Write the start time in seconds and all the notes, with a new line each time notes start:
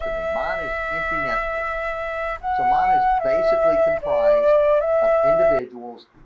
0.00 E5
2.40 F#5
3.19 E5
4.01 D5
4.80 E5